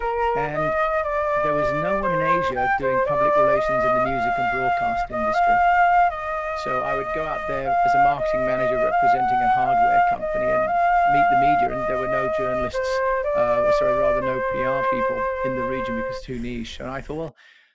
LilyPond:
\new Staff \with { instrumentName = "flute" } { \time 4/4 \tempo 4 = 118 ais'4 dis''4 d''2 | c''4 g''8 c''8 d''4 dis''4 | f''2 dis''8 f''4. | dis''2. f''4 |
dis''4. f''8 fis''4 f''4 | dis''4 f''2 dis''4~ | dis''4 c''4 d''2 | c''1 | }